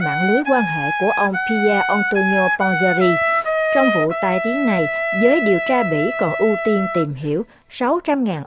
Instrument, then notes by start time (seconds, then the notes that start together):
trumpet
0.00 F#5
0.44 G#5
1.32 F#5
2.14 G#5
2.59 F#5
3.00 E5
3.44 D#5
4.09 E5